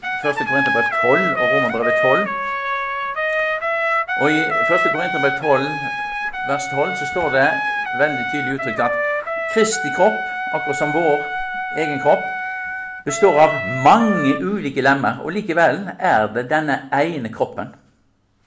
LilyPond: \new Staff \with { instrumentName = "trumpet" } { \time 4/4 \tempo 4 = 133 fis''8 gis''16 a''16 gis''4 e''4 dis''8. fis''16 | dis''4 cis''2 dis''4 | e''4 fis''4 e''4 fis''4 | gis''2 fis''2~ |
fis''8 gis''4 fis''4. e''8 d''8~ | d''8 e''4 fis''2~ fis''8~ | fis''1~ | fis''4 e''2 d''4 | }